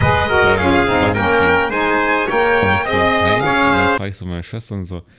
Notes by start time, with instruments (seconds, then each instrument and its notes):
0.00 double bass G#3, saxophone G#4, trumpet B4, violin D#5
0.28 saxophone F#4, trumpet A#4
0.56 double bass C#4, saxophone F4, trumpet G#4, violin F5
0.86 double bass C4, saxophone D#4
1.13 double bass A#3, saxophone C#4, trumpet A#4, violin G5
1.69 double bass G#3, saxophone D#4, trumpet C5, violin G#5
2.27 double bass A#3, saxophone A#4, trumpet C#5, violin G5
2.84 double bass C4, saxophone G#4, trumpet D#5, violin D#5
3.40 double bass C#4, trumpet C#5, violin F5
3.72 trumpet C5